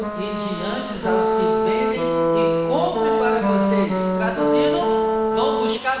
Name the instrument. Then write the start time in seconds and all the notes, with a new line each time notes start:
bassoon
0.00 G#3
1.02 A3
1.95 E3
2.93 A3
3.40 G3
3.88 F#3
4.35 D3
4.80 A3